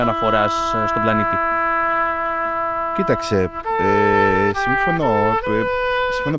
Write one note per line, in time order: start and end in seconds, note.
0.00 3.63 E4
3.64 4.53 A4
4.53 4.99 G4
5.01 5.42 A4
5.42 6.33 B4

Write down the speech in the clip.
αναφοράς ε, στον πλανήτη. Κοίταξε, ε, συμφωνώ, ε, συμφωνώ